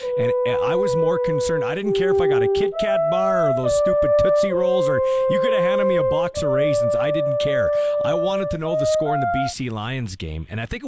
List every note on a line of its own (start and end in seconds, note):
0.00 1.82 B4
1.82 2.72 G4
2.72 3.63 E5
3.63 4.50 D5
4.50 6.31 C5
6.34 8.61 D5
8.62 9.05 D#5
9.05 9.50 F5